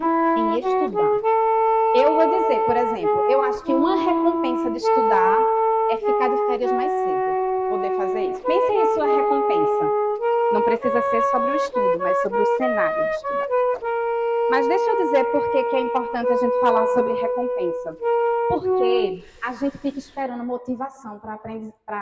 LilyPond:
\new Staff \with { instrumentName = "saxophone" } { \time 4/4 \tempo 4 = 100 e'4 fis'8 gis'8 a'2~ | a'4 gis'4 e'2 | a'2 gis'4 fis'4~ | fis'2 b'8 a'8 gis'4~ |
gis'4 ais'4 cis''4. b'8 | cis''8 ais'8 dis''4 cis''8 b'8 ais'4~ | ais'2. b'4~ | b'2 ais'4 fis'4 | }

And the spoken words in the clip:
em estudar? Eu vou dizer, por exemplo, eu acho que uma recompensa de estudar é ficar de férias mais cedo. Poder fazer isso. Pense em sua recompensa. Não precisa ser sobre o estudo, mas sobre o cenário de estudar. Mas deixa eu dizer por que, é importante a gente falar sobre recompensa. Porque a gente fica esperando motivação para